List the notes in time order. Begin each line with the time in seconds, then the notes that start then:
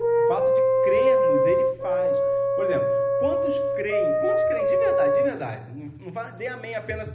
0.00 A#4
0.34 C5
1.79 C#5
3.89 D#5
4.58 C#5